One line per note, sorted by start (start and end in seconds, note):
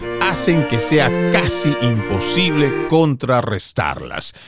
0.00 0.48 A#2
0.00 0.25 A#3
0.00 0.49 F4
0.00 0.98 D5
0.25 0.48 C4
0.48 0.97 A#3
0.48 0.73 D4
0.48 0.97 A#4
0.73 0.97 D#4
0.97 1.45 F3
0.97 1.94 F4
0.97 1.46 A4
0.97 1.46 C5
1.45 1.94 A#3
1.45 1.95 A#4
1.45 1.95 D5
1.94 2.44 A#2
1.94 2.43 D4
1.94 2.45 F4
1.94 2.91 A#4
2.44 2.91 D#3
2.44 2.67 D#4
2.44 2.91 G4
2.67 2.91 F4